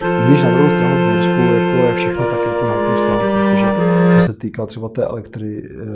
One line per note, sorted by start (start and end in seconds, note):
0.00 2.12 F3
0.00 3.19 F4
0.00 2.14 A4
0.00 2.15 C5
2.12 2.65 A#3
2.12 4.27 A#4
2.12 4.27 D5
2.66 3.20 G#3
3.19 3.75 G3
3.19 3.73 G4
3.76 4.27 F3
3.76 4.27 G#4